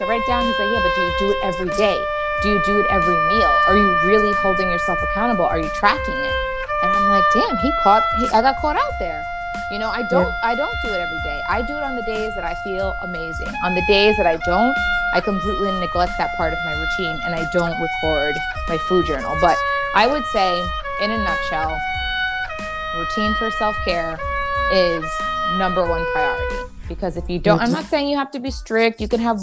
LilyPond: \new Staff \with { instrumentName = "oboe" } { \time 4/4 \tempo 4 = 72 c''2 d''2~ | d''2. c''4 | d''4 e''4 f''2~ | f''1~ |
f''16 gis''4 f''4 dis''4 f''8.~ | f''4~ f''16 fis''4 dis''8. cis''4 | dis''4 cis''4 fis''4 dis''4~ | dis''4 cis''4 dis''4 b'4 | }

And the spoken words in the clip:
I write down. He's like, yeah, but do you do it every day? Do you do it every meal? Are you really holding yourself accountable? Are you tracking it? And I'm like, damn, he caught, he, I got caught out there. You know, I don't yeah. I don't do it every day. I do it on the days that I feel amazing. On the days that I don't, I completely neglect that part of my routine and I don't record my food journal. But I would say in a nutshell, routine for self-care is number one priority because if you don't i'm not saying you have to be strict you can have